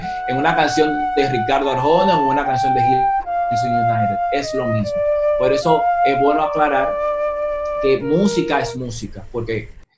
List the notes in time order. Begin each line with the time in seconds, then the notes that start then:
0.00 F#5
1.61 A5
2.43 G5
3.24 F5
4.41 D#5
4.83 D5
5.60 F5
6.41 D5
7.99 A#4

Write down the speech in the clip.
en una canción de Ricardo Arjona o en una canción de Hilson United. Es lo mismo. Por eso es bueno aclarar que música es música, porque